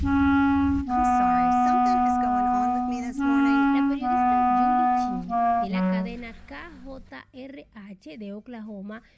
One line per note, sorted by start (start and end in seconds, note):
0.00 0.84 C#4
0.84 3.15 B3
3.15 3.97 C#4
3.97 5.23 B3
5.26 5.67 A#3
5.67 6.09 F#3